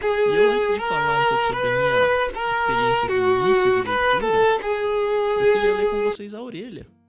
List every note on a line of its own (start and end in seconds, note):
0.01 0.78 G#4
0.78 1.52 A#4
1.52 2.29 B4
2.35 3.08 A#4
3.08 3.85 F#4
3.85 4.20 B4
4.20 4.59 A4
4.62 6.15 G#4